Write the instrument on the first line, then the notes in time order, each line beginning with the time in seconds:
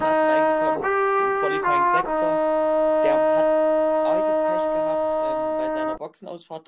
trombone
0.00 D#4
0.83 G4
1.63 F4
2.05 D#4